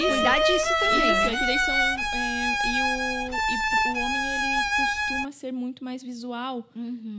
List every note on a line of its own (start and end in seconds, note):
0.00 0.64 D#5
0.64 1.30 E5
1.32 1.97 F#5
1.97 3.28 G#5
3.31 3.94 A5
3.94 5.25 G#5